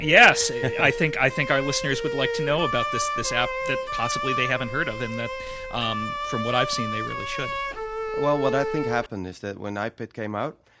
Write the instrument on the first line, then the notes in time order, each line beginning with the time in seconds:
viola
0.01 A#4
1.28 C5
1.90 A#4
2.58 D5
3.23 C5
3.87 D5
4.52 C5
5.80 D5
7.08 C#5
7.74 A4